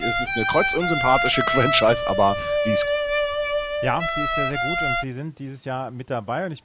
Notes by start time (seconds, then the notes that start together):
0.00 F5
0.26 G5
0.80 F5
1.32 E5
1.88 D5
3.99 E5
4.53 F5